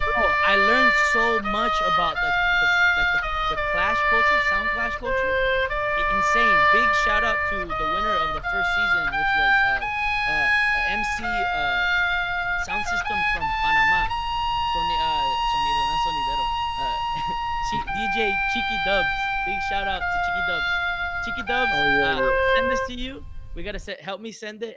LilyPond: \new Staff \with { instrumentName = "oboe" } { \time 4/4 \tempo 4 = 84 d''2 dis''4 f''4~ | f''8 dis''8 d''2 c''4 | d''2~ d''8. dis''4 f''16~ | f''8. g''4 gis''2 f''16~ |
f''4.~ f''16 gis''16 f''16 gis''8 a''4 ais''16~ | ais''1~ | ais''4 g''2. | f''2 g''4 c''4 | }